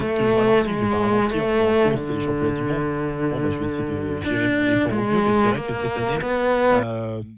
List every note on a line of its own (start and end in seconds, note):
0.00 0.65 A3
0.65 1.30 G#3
1.30 1.94 A3
1.94 4.22 D3
4.24 4.89 D4
4.90 5.55 G#3
5.55 6.20 A#3
6.21 6.83 B3